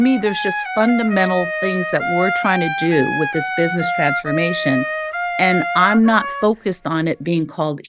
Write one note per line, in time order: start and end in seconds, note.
0.00 0.22 F#5
0.24 0.65 G#5
0.65 0.87 F#5
0.87 1.09 F5
1.10 1.99 D#5
1.99 2.44 F5
2.44 2.89 G5
2.90 3.33 G#5
3.33 3.78 F#5
3.79 4.23 F5
4.25 5.12 D#5
5.12 6.01 F5
6.03 6.48 C#5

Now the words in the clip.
me there's just fundamental things that we're trying to do with this business transformation and I'm not focused on it being called